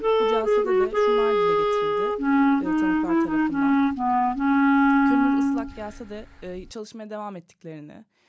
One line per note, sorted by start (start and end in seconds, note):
0.00 0.43 A4
0.43 0.64 G#4
0.64 0.86 F#4
0.91 2.18 G#4
2.18 2.61 C#4
2.61 3.05 D#4
3.05 3.26 E4
3.26 3.48 D#4
3.49 3.93 C#4
3.94 4.35 B3
4.35 5.66 C#4